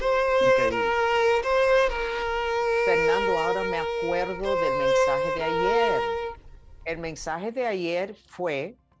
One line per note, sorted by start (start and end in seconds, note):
0.00 0.70 C5
0.70 1.42 A#4
1.43 1.89 C5
1.89 4.41 A#4
4.44 5.39 C5
5.39 6.35 A#4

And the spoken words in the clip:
Increíble. Fernando, ahora me acuerdo del mensaje de ayer. El mensaje de ayer fue